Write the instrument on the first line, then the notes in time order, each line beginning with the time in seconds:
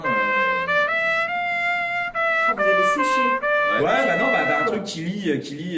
trumpet
0.03 C5
0.67 D5
0.87 E5
1.28 F5
2.14 E5
2.57 D5
2.97 C5
3.41 D5
3.87 E5